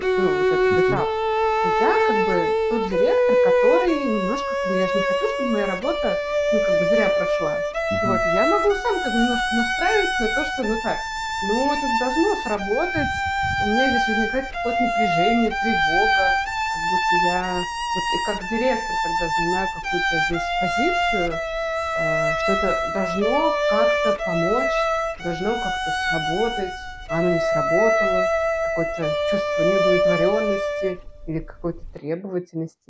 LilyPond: \new Staff \with { instrumentName = "violin" } { \time 4/4 \tempo 4 = 62 fis'4 a'2 b'4 | cis''2 d''2 | e''4 fis''2 a''4~ | a''4 g''2 f''4 |
g''4 a''4 ais''4 a''4~ | a''8 g''8 f''4 e''2 | d''4 e''4 fis''2 | e''2 d''2 | }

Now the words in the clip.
ну, вот этот Мгм. этап, то я как бы тот директор, который немножко, как бы, я же не хочу, чтобы моя работа, ну, как бы зря прошла. Мгм. Вот, я могу сам как бы немножко настраиваться на то, что, ну, так, ну, это должно сработать, у меня здесь возникает какое-то напряжение, тревога, как будто я, вот, и как директор тогда занимаю какую-то здесь позицию, э, что это должно как-то помочь, должно как-то сработать, а оно не сработало, какое-то чувство неудовлетворенности или какой-то требовательности,